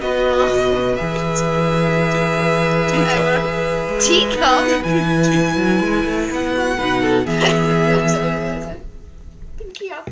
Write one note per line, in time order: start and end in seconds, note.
0.00 0.48 B3
0.00 0.97 F#4
0.00 6.54 B4
0.00 0.95 D#5
0.48 0.96 B2
0.95 3.87 E3
0.95 4.32 G#4
0.95 4.34 E5
3.87 4.35 G#3
4.32 4.83 B3
4.32 4.81 D#4
4.32 4.83 F#5
4.83 5.55 E3
4.83 6.78 E4
4.83 6.28 G#5
5.55 5.80 F#3
5.80 6.04 G#3
6.04 6.29 A3
6.30 6.79 B3
6.30 7.26 F#5
6.54 6.77 F#4
6.77 7.25 B2
6.77 7.24 D#4
6.77 7.01 B4
7.01 7.24 A4
7.24 8.71 E3
7.24 8.70 B3
7.24 8.69 G#4
7.24 8.71 E5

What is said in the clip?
Um, It's a drum. It was a teacup. Teacup. teacup. I did drink tea. With my pinky out. That's what I was going to say. Pinky up.